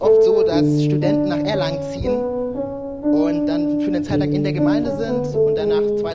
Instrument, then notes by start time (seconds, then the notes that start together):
tuba
0.02 A3
0.51 D3
1.01 D4
1.50 C#4
2.04 B3
2.54 C#4
3.02 D4
4.09 D3
4.57 D4
4.83 C#4
5.07 B3
5.33 A3
5.57 G#3